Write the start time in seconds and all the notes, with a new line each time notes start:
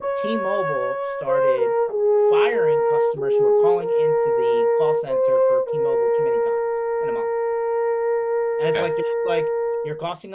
0.00 C#5
1.26 C5
1.57 A#4
1.89 G#4
2.52 A#4
3.16 G#4
3.79 A#4
5.07 C5
5.67 A#4